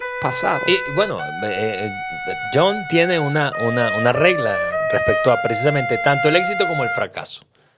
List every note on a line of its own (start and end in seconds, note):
0.00 1.15 B4
1.18 3.52 F#5
3.52 4.11 D#5
4.13 4.71 D5
4.71 5.28 D#5
5.28 7.03 F5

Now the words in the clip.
pasados. Y bueno, eh, eh, John tiene una, una, una regla respecto a precisamente tanto el éxito como el fracaso.